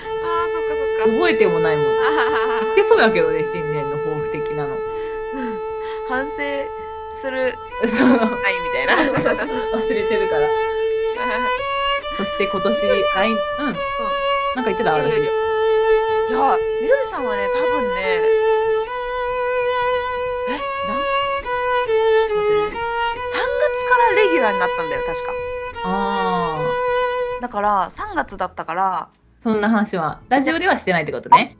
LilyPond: \new Staff \with { instrumentName = "violin" } { \time 4/4 \tempo 4 = 70 a'1~ | a'1~ | a'4 b'2 a'4~ | a'4 b'8 cis''8 d''2 |
cis''4 a'2. | b'4 a'4 b'2 | cis''4 b'8 a'8 gis'8 ais'8 b'4~ | b'2 ais'4 b'4 | }